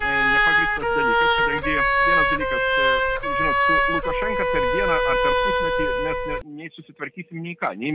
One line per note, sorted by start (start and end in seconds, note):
0.00 0.80 G#4
0.81 1.61 A#4
1.62 2.39 C#5
2.39 3.19 C5
3.22 4.02 C#5
4.03 6.41 B4